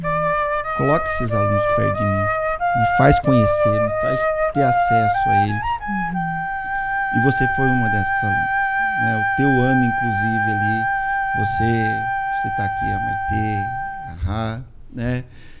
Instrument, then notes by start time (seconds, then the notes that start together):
flute
0.03 D5
0.63 D#5
1.29 D5
1.93 D#5
2.58 F5
3.23 D5
3.87 D#5
4.53 F5
5.13 G5
5.47 G#5
5.61 A#5
5.80 G#5
6.13 G5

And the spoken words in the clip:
Coloque esses alunos perto de mim, me faz conhecer, me faz ter acesso a eles. E você foi uma dessas alunas, né? O teu ano, inclusive, ali, você, você tá aqui, a Maitê, a Rá, né?